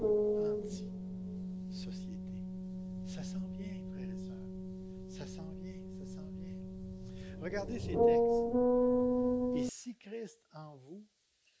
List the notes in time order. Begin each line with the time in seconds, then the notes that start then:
0.00 G#3
0.59 F#3
7.95 A#3
8.51 B3